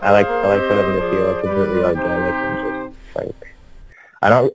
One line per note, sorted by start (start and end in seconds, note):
0.00 0.25 G#3
0.00 0.46 G#4
0.00 1.44 C5
0.00 0.48 F5
0.26 0.50 A#3
0.46 0.96 C4
0.46 0.94 G4
0.46 0.98 D#5
0.95 1.45 F3
0.95 1.44 G#4
0.95 1.95 D5
1.44 1.95 G3
1.44 1.70 G4
1.44 1.93 B4
1.70 1.93 F4
1.93 2.92 C3
1.93 2.90 D#4
1.93 2.90 G4
1.93 2.93 C5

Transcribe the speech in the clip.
I like I like for them to feel like completely organic and just like I don't.